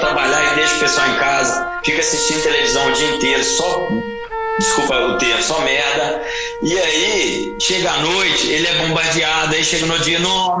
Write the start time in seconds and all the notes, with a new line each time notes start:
0.00 F4
1.82 A#4
4.29 A4
4.90 F4
5.50 A#4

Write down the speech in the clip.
trabalhar e deixa o pessoal em casa, fica assistindo televisão o dia inteiro, só desculpa o termo, só merda. E aí, chega à noite, ele é bombardeado, aí chega no dia, não,